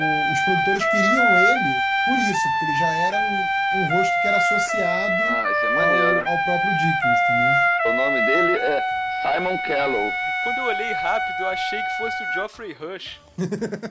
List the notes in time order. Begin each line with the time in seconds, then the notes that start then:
0.00 G5
0.80 E5
1.16 F5
1.55 G5
2.33 A5
3.12 G5
3.90 F5
4.68 E5
5.44 D5
6.25 G5
7.01 F5
7.79 E5
8.55 F#5